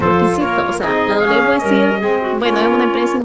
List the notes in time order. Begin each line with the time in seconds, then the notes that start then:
0.00 F3 F4 A4 C5
0.39 A#3 A#4 C#5
0.80 C4 D#4 G#4 D#5
1.19 C#4 F5
1.58 G3 A#4 D#5
1.99 G#3 C4 G#4
2.20 F#4
2.40 A#3 C#4 F4 C#5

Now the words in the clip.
porque, insisto, o sea, la W puede decir, bueno, es una empresa, es